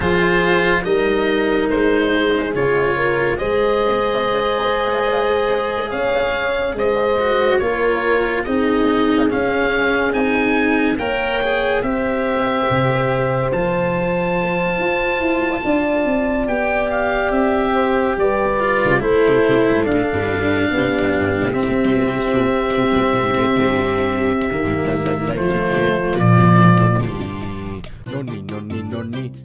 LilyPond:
<<
  \new Staff \with { instrumentName = "oboe" } { \time 4/4 \tempo 4 = 71 c''4 dis''4 c''4 cis''4 | dis''2. f''4 | dis''4 cis''4 dis''4 f''4 | gis''4 g''4 e''2 |
a''2.~ a''8 g''8 | f''8 e''4 d''4 c''4 f''8~ | f''4. e''2~ e''8~ | e''2 c''4 d''4 | }
  \new Staff \with { instrumentName = "horn" } { \time 4/4 gis'4 ais'4. gis'4 ais'8 | c''2. cis''4 | c''4 ais'4 gis'2~ | gis'4 cis''4 c''2~ |
c''2~ c''8 d''4.~ | d''4 c''8 b'4 a'4.~ | a'8 g'2.~ g'8~ | g'2 f'2 | }
  \new Staff \with { instrumentName = "cello" } { \time 4/4 f'4 dis'2 f'4 | gis'1~ | gis'8 fis'8 f'4 dis'4 cis'4 | dis'4 ais'8 gis'8 g'2 |
f'2.~ f'8 g'8~ | g'2 f'8 e'4 d'8~ | d'4. c'2~ c'8~ | c'4 ais4 a4 f4 | }
  \new Staff \with { instrumentName = "tuba" } { \time 4/4 f4 g4 gis4 cis4 | gis2. cis'4 | gis4 ais4 c'4 cis'4 | c'4 ais4 c'4 c4 |
f4. f'8 e'8 d'8 c'8 b8~ | b8 c'4 g4 a4 d'8~ | d'8 b4 c'2~ c'8~ | c'4 dis4 f4 ais,4 | }
>>